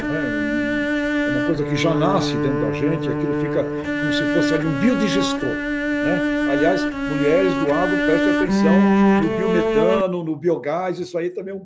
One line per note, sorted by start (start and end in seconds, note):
0.00 1.54 D4
1.55 3.84 D3
3.84 4.61 D4
4.62 5.39 C#4
5.39 6.92 D4
6.92 7.69 C#4
7.70 8.47 D4
8.47 9.23 G3
9.23 10.00 A3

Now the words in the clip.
Né? É uma coisa que já nasce dentro da gente, e aquilo fica como se fosse ali um biodigestor. Né? Aliás, mulheres do agro, prestem atenção no biometano, no biogás, isso aí também é um